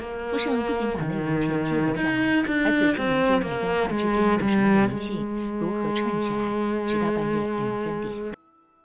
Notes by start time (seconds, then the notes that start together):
0.00 A#3
0.99 D#3
1.96 D#4
2.47 D4
2.97 C4
3.41 A#3
3.90 G#3
4.41 G3
4.89 G#3